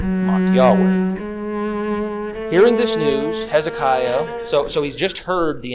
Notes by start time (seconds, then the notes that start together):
0.00 F#3
1.19 G#3
2.34 A3
3.47 A#3